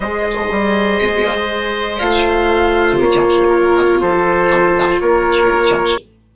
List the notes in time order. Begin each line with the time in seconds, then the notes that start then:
0.00 G#3 G#4 C5 D#5
0.50 G3
1.02 G#3
1.99 A3 F4 F5
2.99 A#3 C#5
3.48 A#4
4.00 F3 A4 C5
5.00 A#3 A#4 C#5